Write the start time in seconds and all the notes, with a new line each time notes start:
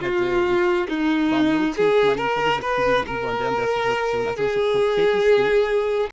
0.00 F4
0.88 D#4
1.75 G#4
2.17 A#4
2.62 B4
3.06 A#4
4.36 G#4